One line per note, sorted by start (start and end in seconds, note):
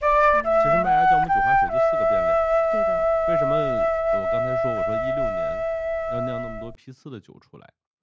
0.01 0.43 D5
0.44 0.83 E5
0.83 1.25 F#5
1.28 1.68 G5
1.68 6.75 E5